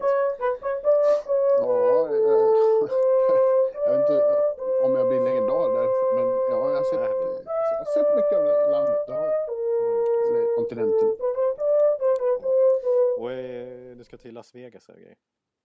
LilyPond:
\new Staff \with { instrumentName = "horn" } { \time 4/4 \tempo 4 = 145 cis''4 b'8 cis''8 d''4 cis''4 | b'4 a'2 c''4~ | c''4 d''2 c''4~ | c''1~ |
c''2 e''4 d''4~ | d''2 dis''4 ais'4~ | ais'2 a'4 b'8 c''8 | d''4 c''8 b'8 c''4 b'4 | }